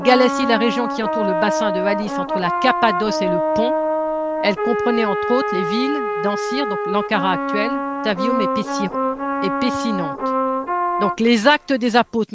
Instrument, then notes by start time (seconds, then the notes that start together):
trombone
0.00 C#4
1.04 D#4
2.05 C#4
2.28 D#4
2.43 F4
3.05 D#4
4.56 G#4
7.12 C#4
8.14 C4
8.64 C#4
8.92 C4
9.16 C#4
10.20 C4
10.66 F4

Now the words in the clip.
Galatie, la région qui entoure le bassin de Alice entre la Cappadoce et le Pont, elle comprenait entre autres les villes d'Ancire, donc l'Ankara actuel, Tavium et, Pessir, et Pessinonte. Donc les actes des apôtres